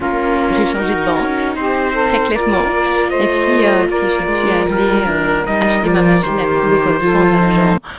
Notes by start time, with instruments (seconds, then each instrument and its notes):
0.00 cello A#3, viola C#4, saxophone F4, trumpet A#4
0.77 cello D#4, viola D#4, saxophone F#4
1.19 cello C#4
1.56 cello C4, saxophone G4, trumpet C5
1.93 saxophone A4
2.32 cello A#3, viola F4, saxophone A#4, trumpet D5
3.09 cello A3, saxophone C5, trumpet D#5
3.89 cello A#3, saxophone A#4, trumpet D5
4.26 cello G#3
4.68 cello G3, trumpet A#4
5.05 cello D4
5.45 cello G3, viola D#4, trumpet D#5
5.82 cello F3, viola F4, trumpet D5
6.23 cello D#3, viola G4, trumpet C5
7.00 cello F3, viola F4, saxophone A4
7.40 viola D#4